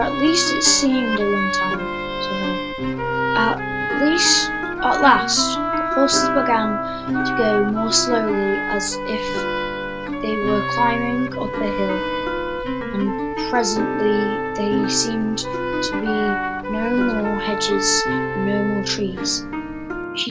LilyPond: \new Staff \with { instrumentName = "oboe" } { \time 4/4 \tempo 4 = 101 cis''4. c''8 cis''4 c''4~ | c''4 ais'4 gis'2 | fis'4 e'2. | fis'4 e'4 gis'4 b'4~ |
b'4 cis''2 b'4~ | b'2 a'2~ | a'2 b'4 fis'4 | b'4 a'2. | }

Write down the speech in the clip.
at least it seemed a long time to her. At least, at last, horses began to go more slowly, as if they were climbing up a hill, and presently they seemed to be no more hedges, no more trees. She